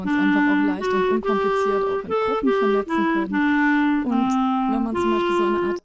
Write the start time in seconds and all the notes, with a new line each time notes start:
0.04 D4
0.78 F#4
1.22 G4
2.07 A4
2.43 G4
2.86 E4
3.30 D4
4.06 C4
4.92 F4